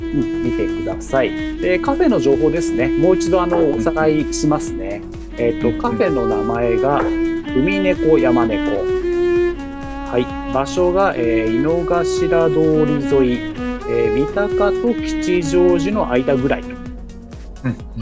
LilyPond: \new Staff \with { instrumentName = "viola" } { \time 4/4 \tempo 4 = 113 e'2 dis'4 e'4~ | e'1~ | e'2 dis'4 g'4~ | g'8 fis'8 e'4 d'4 e'4 |
d'8 fis'8 f'4 cis'2~ | cis'4 e'4 fis'2 | b8 cis'8 dis'8 b8 gis'4 fis'4 | dis'4 cis'4 b2 | }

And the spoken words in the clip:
見てください。で、カフェの情報ですね。もう一度、あの、おさらいしますね。えっ、と、うんカフェの名前が、海猫山猫。はい。場所が、えー井の頭通り沿い、えー三鷹と吉祥寺の間ぐらいと。うん。